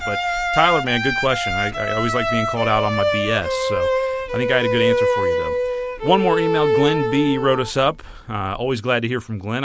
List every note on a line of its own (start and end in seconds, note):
0.00 0.85 F5
0.85 1.28 G5
1.29 1.71 F5
1.73 2.56 E5
2.56 3.41 D5
3.42 4.28 C5
4.28 5.98 B4
5.98 7.69 A4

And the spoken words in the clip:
But Tyler, man, good question. I, I always like being called out on my BS, so I think I had a good answer for you though. One more email. Glenn B wrote us up. Uh, always glad to hear from Glenn.